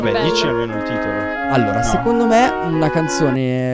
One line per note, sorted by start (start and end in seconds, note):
0.00 0.67 A#3
0.00 0.67 F4
0.00 0.67 A#4
0.00 0.68 C#5
0.67 1.37 C4
0.67 1.35 D#4
0.67 2.02 G#4
0.67 1.34 D#5
1.34 2.38 C#4
1.34 2.03 C#4
1.34 2.02 F5
2.02 2.36 A#3
2.02 2.72 A#4
2.02 2.69 F#5
2.36 2.70 D#4
2.36 3.03 F#4
2.70 3.04 B3
2.70 3.36 B4
2.70 3.36 G#5
3.03 3.36 C#4
3.03 3.36 F4